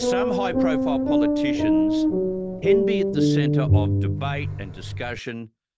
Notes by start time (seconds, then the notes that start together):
0.00 B3
0.53 C4
1.05 D4
1.58 D#4
2.10 F#3
2.63 G3
3.13 D3
3.67 G2